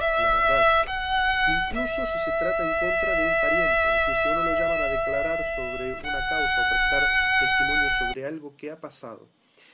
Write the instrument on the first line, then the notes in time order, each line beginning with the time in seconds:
violin
0.00 E5
0.86 F#5
1.75 E5
6.03 F#5